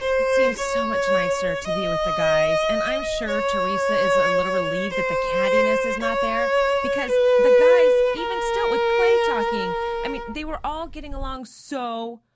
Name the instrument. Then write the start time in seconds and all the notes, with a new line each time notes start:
violin
0.00 C5
0.57 C#5
1.64 D#5
3.27 C#5
4.90 C5
6.00 C#5
7.08 B4
8.15 A#4